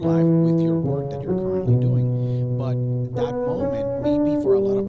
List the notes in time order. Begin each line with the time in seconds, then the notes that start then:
0.01 E3
0.83 C#3
1.27 F#3
1.65 B2
3.15 B3
3.58 C#4
4.02 D4
4.44 G3